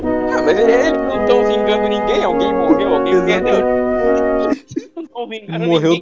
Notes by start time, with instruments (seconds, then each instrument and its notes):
0.00 tuba B3, saxophone D#4, flute F#4 D#5
0.55 tuba A#3, saxophone C#4
1.11 tuba G#3, saxophone B3, flute G#4
2.26 tuba A#3, saxophone C#4, flute C#5
2.83 flute F#4
3.38 saxophone B3, tuba B3, flute D#5
3.97 tuba A#3, saxophone C#4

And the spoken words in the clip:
Ah, mas eles não estão vingando ninguém, alguém morreu, alguém perdeu. Eles Não estão vingando Morreu o ninguém.